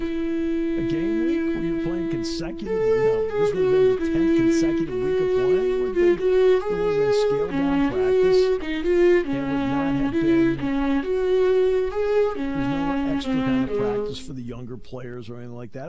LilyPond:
\new Staff \with { instrumentName = "viola" } { \time 4/4 \tempo 4 = 136 e'1~ | e'2 a'4. gis'8 | fis'4 e'2 fis'4~ | fis'4. f'8 fis'4 gis'4~ |
gis'4 cis'4 fis'4. dis'8 | f'4 cis'2 e'4 | cis'4 fis'2 gis'4 | cis'2 c'4 gis4 | }